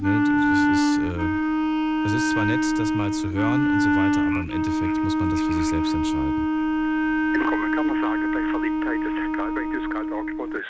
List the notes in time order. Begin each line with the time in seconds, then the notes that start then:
0.00 D4
1.15 D#4
3.32 D4
4.47 D#4